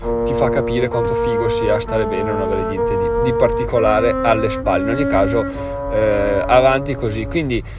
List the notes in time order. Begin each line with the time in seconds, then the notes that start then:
0.02 A#2
0.91 A#3
1.86 A3
2.74 A#3
3.73 C4
4.63 C#4
5.53 C#3